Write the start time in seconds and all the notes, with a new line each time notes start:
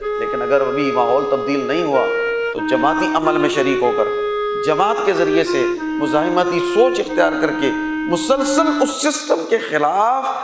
0.01 G#4
1.91 A#4
2.56 D#4
3.21 F4
3.53 F#4
3.82 G#4
5.12 G4
5.44 F4
5.76 D#4
6.39 F4
7.05 D#4
8.32 D4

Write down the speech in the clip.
لیکن اگر ابھی ماحول تبدیل نہیں ہوا تو جماعتی عمل میں شریک ہو کر، جماعت کے ذریعے سے مزاحمتی سوچ اختیار کر کے، مسلسل اس سسٹم کے خلاف،